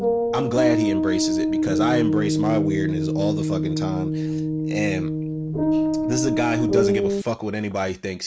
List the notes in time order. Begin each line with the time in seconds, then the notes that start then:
0.00 A#3
0.54 D#4
1.65 D#3
5.57 D#4
6.69 G3